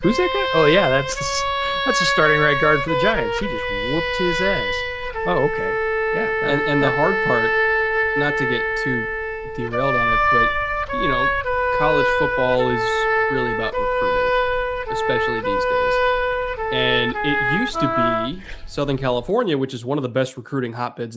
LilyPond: \new Staff \with { instrumentName = "oboe" } { \time 4/4 \tempo 4 = 105 c''2 cis''2~ | cis''4 b'8 ais'8 b'2~ | b'4 a'2.~ | a'1~ |
a'4 d''2 cis''4 | b'2 a'2 | b'2 a'4 b'4~ | b'4 a'4 gis'4 e'4 | }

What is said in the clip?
"Who's that guy? Oh yeah, that's that's a starting right guard for the Giants. He just whooped his ass." Oh okay, yeah. That, and and that, the hard part, not to get too derailed on it, but you know, college football is really about recruiting, especially these days. And it used to be Southern California, which is one of the best recruiting hotbeds